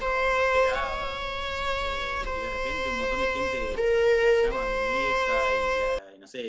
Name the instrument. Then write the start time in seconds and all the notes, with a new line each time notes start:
viola
0.00 C5
0.74 C#5
2.25 C5
3.77 A#4
4.51 C5